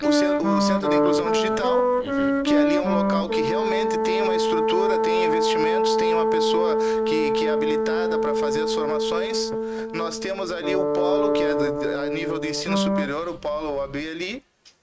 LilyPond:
\new Staff \with { instrumentName = "bassoon" } { \time 4/4 \tempo 4 = 147 d'4 g4 d4 a4 | b4 cis'4 d'4 g4 | a1~ | a1~ |
a1~ | a1~ | a2 d2~ | d2. g4 | }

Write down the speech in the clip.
o, cen- o Centro de Inclusão Digital, que ali é um local que realmente tem uma estrutura, tem investimentos, tem uma pessoa que, que é habilitada para fazer as formações. Nós temos ali o Polo, que é a nível de ensino superior, o Polo OAB ali,